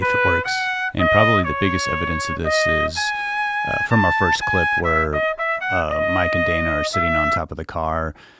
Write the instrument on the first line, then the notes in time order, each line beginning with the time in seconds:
trumpet
0.00 B4
0.44 F#5
0.98 D#5
1.44 C#5
2.44 D#5
2.95 G#5
3.90 A5
4.39 G#5
4.83 E5
5.12 D#5
5.38 E5
5.60 F#5
5.89 D#5
6.92 E5